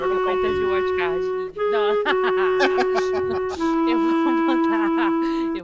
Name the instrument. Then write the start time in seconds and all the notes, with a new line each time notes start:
clarinet
0.00 F#4
1.55 G#4
2.05 F#4
3.56 E4